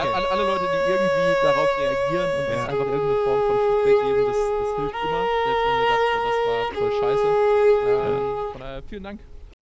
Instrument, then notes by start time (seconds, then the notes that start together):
violin
0.00 C#5
2.69 G#4
4.92 A#4
6.74 G#4